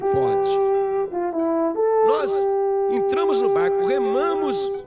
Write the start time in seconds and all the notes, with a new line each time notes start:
0.00 G4
1.11 F4
1.32 E4
1.75 A4
2.18 G4